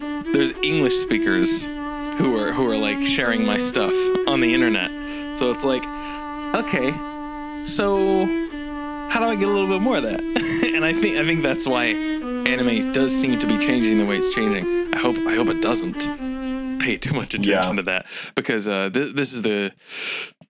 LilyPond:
\new Staff \with { instrumentName = "viola" } { \time 4/4 \tempo 4 = 113 d'8 e'8 fis'4 e'4 d'4~ | d'4 cis'4 b4 fis'4 | e'4 d'2.~ | d'2. e'4 |
d'2. e'4~ | e'2 dis'4 b4 | c'4 d'4 e'8 fis'8 g'8 f'8 | e'2 d'8 c'4. | }